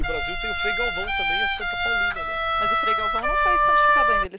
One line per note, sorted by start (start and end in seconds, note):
0.03 1.07 F5
1.07 1.60 G5
1.60 2.14 F5
2.14 3.21 E5
3.22 4.26 D5